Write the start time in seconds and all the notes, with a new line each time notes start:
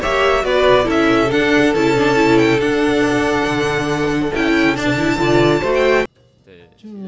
0.00 A#3 G4 C#5 E5
0.41 B3 F#4 B4 D5
0.83 C#4 E4 A4
0.90 E5
1.30 D4 F#5
1.74 C#4 E4 A5
1.96 D4
2.15 E4
2.38 G5
2.59 D4 F#5
3.45 D3
4.35 C#4 E4 G5
4.75 D4 A5
4.98 E4
5.17 D3 F4 D5
5.60 A3 F#4 C5
5.74 G5